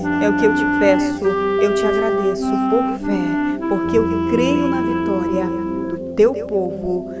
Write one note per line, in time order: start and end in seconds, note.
0.00 1.20 D4
1.20 2.37 G4
2.37 2.97 C4
2.99 3.58 D4
3.58 5.98 E4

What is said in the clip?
É o que eu te peço, eu te agradeço por fé, porque eu creio na vitória do teu povo.